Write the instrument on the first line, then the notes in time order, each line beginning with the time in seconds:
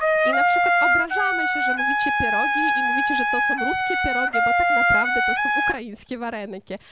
trumpet
0.00 D#5
0.33 F5
1.09 F#5
1.77 G#5
3.57 F#5
4.33 F5
5.04 F#5
5.37 G#5